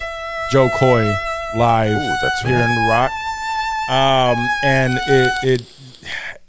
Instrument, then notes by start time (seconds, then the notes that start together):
violin
0.00 E5
1.85 F#5
2.45 G#5
3.01 A5
4.25 G#5
4.85 F#5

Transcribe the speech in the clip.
Jo Koy live Ooh, that's here right. in Rock, um, and it it